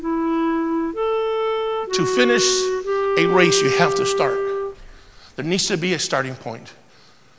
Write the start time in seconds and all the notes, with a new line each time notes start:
0.00 E4
0.93 A4
1.87 F#4
2.83 G4